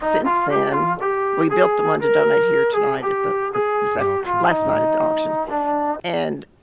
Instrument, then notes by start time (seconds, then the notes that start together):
trombone
0.01 D#4
0.25 F4
0.50 G4
0.72 F4
1.00 G4
1.50 G#4
2.00 A#4
2.73 G#4
3.02 G4
3.53 G#4
3.99 G4
4.25 F4
4.48 D#4
5.49 D4